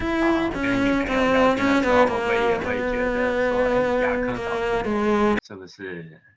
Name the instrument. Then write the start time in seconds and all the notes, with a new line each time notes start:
cello
0.00 E4
0.54 C#4
1.07 C4
1.57 C#4
1.83 B3
2.07 A#3
2.64 B3
4.35 A#3
4.84 G#3